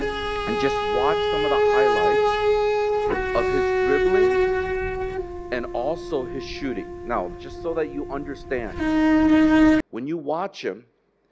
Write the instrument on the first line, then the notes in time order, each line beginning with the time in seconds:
cello
0.00 G#4
3.12 F#4
5.17 F4
8.78 D#4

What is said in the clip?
and just watch some of the highlights of his dribbling and also his shooting. Now, just so that you understand, when you watch him,